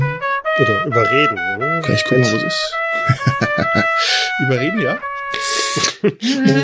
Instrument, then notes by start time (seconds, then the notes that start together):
trumpet
0.00 B4
0.20 C#5
0.44 D#5
0.90 E5
1.35 F#5
1.60 E5
1.82 D#5
2.71 E5
3.18 C#5
3.41 D5
3.61 E5
4.07 F#5
4.56 E5
4.76 D5
5.01 C#5